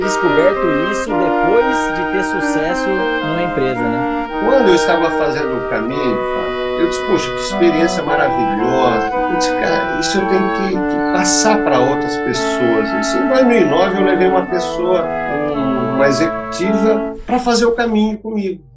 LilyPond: <<
  \new Staff \with { instrumentName = "flute" } { \time 4/4 \tempo 4 = 112 dis''2 f''4 g''4~ | g''2 f''2 | g''2 dis''2~ | dis''2 e''4 g''4 |
fis''2 g''2 | fis''2. e''4~ | e''2 fis''4 e''4~ | e''8 d''8 cis''2 e''4 | }
  \new Staff \with { instrumentName = "oboe" } { \time 4/4 ais'4 c''4 ais'2~ | ais'4 c''2 ais'4~ | ais'2. b'4~ | b'1 |
c''4 b'2 cis''4 | a'1~ | a'1 | gis'4 e'2. | }
  \new Staff \with { instrumentName = "clarinet" } { \time 4/4 g'2 f'4 dis'4~ | dis'2. d'4 | dis'2 g'4 fis'4~ | fis'2 b4 e'4~ |
e'4 dis'4 e'2 | d'2. cis'4~ | cis'2 d'8 cis'8 b8 a8 | b4 a2 cis'4 | }
  \new Staff \with { instrumentName = "bassoon" } { \time 4/4 dis'8 d'8 c'4 d'4 dis'4~ | dis'8 d'8 c'8 ais8 gis4 ais4 | dis2. b4 | b,4 b4 g8 fis8 e4 |
a4 b4 e4 a4 | d2. a4~ | a2 d4 e4~ | e4 a,2 a4 | }
>>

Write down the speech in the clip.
descoberto isso depois de ter sucesso numa empresa, né? Quando eu estava fazendo o caminho, Fábio, eu disse, poxa, que experiência maravilhosa. Eu disse, cara, isso eu tenho que, que passar para outras pessoas. Isso. Em 2009, eu levei uma pessoa, um, uma executiva, para fazer o caminho comigo.